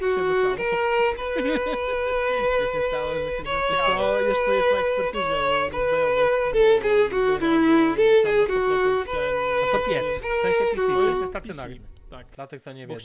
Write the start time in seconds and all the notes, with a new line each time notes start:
0.00 F#4
0.57 A#4
1.17 B4
3.45 C#5
3.99 B4
5.13 C#5
5.72 B4
6.52 A4
6.82 G#4
7.11 F#4
7.40 E4
7.97 A4
8.25 G#4
8.49 F#4
9.06 B4
10.22 A#4
10.75 F#4